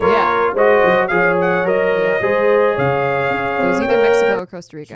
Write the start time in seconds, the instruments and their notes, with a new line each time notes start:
0.00 tuba A#3, trombone F4, horn A#4, trumpet C#5
0.53 tuba G#3, trombone F#4, horn C5, trumpet D#5
0.84 tuba F#3
1.07 tuba F3, trombone G#4, horn C#5, trumpet F5
1.40 trumpet F#5
1.64 tuba F#3, trombone A#4, trumpet D#5
2.21 tuba G#3, trombone G#4, horn C5
2.74 tuba C#3, horn C#5, trumpet F5
3.30 tuba C#4
3.57 tuba C4
3.81 trumpet G5
3.87 tuba A#3, trombone A#4